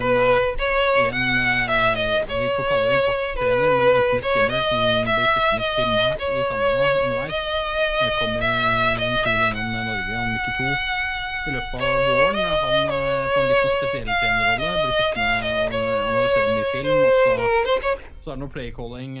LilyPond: \new Staff \with { instrumentName = "violin" } { \time 4/4 \tempo 4 = 107 b'4 cis''4 fis''4 e''8 dis''8 | cis''2 b'4. cis''8 | dis''4 e''4 dis''4 cis''4~ | cis''4 dis''2 e''4 |
dis''8 e''8 fis''2.~ | fis''4 cis''4 dis''4 cis''4~ | cis''4 f''4 dis''4 f''8 dis''8 | cis''2 c''4 ais'8 c''16 cis''16 | }